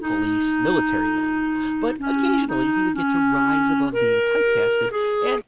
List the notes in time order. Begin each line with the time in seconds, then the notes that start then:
0.00 D#4
1.99 C#4
2.47 D#4
2.94 C#4
3.93 A#4
4.90 G#4